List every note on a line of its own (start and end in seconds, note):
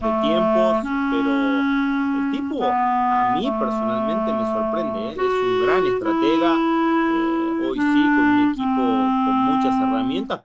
0.01 0.83 A3
0.83 2.54 C#4
2.58 3.42 B3
3.42 5.13 A3
5.15 6.01 F#4
6.01 7.72 E4
7.74 8.55 D4
8.55 10.26 C4